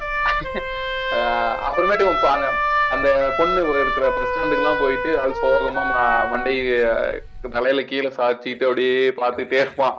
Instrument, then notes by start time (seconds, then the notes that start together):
oboe
0.00 D5
0.43 C5
1.72 D5
1.92 E5
2.33 D5
3.19 E5
3.63 D5
4.02 B4
5.28 A#4
5.73 F#4